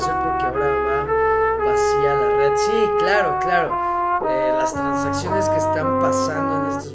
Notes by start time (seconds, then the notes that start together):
0.00 F#4
0.53 G#4
1.06 A4
1.58 G#4
3.13 F#4
3.68 F4
4.23 D#4
4.72 C#4
5.29 D#4
5.79 C4
6.31 C#4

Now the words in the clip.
ser porque ahora va vacía la red. Sí, claro, claro. Eh, las transacciones que están pasando en estos